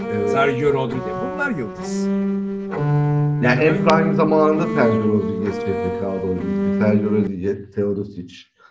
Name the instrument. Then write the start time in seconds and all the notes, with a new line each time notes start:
double bass
0.00 A#3
0.92 F#3
1.82 G3
2.76 D3
3.67 G3
4.56 A3
5.48 A#3
6.39 G3